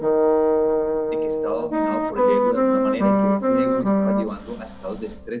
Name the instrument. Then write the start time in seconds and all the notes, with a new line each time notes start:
bassoon
0.00 D#3
1.70 D#4
2.15 B3
2.54 C4
2.98 G3
3.40 C4
3.83 G3